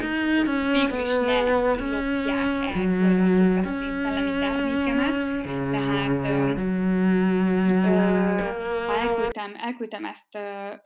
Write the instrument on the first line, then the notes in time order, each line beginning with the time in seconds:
cello
0.00 D#4
0.46 C#4
0.90 B3
1.79 C#4
2.74 F#3
3.64 C#4
5.44 C#3
6.56 F#3
8.41 A#3